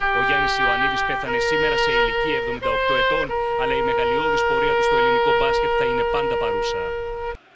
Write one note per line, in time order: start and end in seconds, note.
0.00 1.26 G4
1.26 2.56 A#4
2.61 3.26 C5
3.28 7.35 A#4